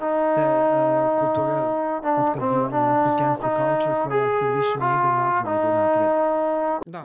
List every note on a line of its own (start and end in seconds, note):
0.00 2.02 D#4
2.02 2.36 D4
2.39 2.71 C4
2.71 3.39 D4
3.42 4.10 D#4
4.10 4.78 G#4
4.80 5.45 F4
5.45 6.81 D#4